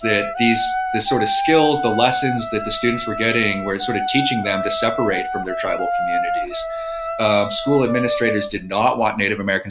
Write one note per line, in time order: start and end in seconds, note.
0.00 0.33 E5
0.33 1.02 F#5
1.04 1.70 G5
1.70 2.38 F#5
2.38 3.74 E5
3.77 4.43 F#5
4.43 5.11 E5
5.11 5.45 F#5
5.46 5.78 E5
5.78 6.46 F5
6.49 7.83 E5
7.83 8.52 D5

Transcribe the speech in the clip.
that these the sort of skills the lessons that the students were getting were sort of teaching them to separate from their tribal communities. Um, school administrators did not want native american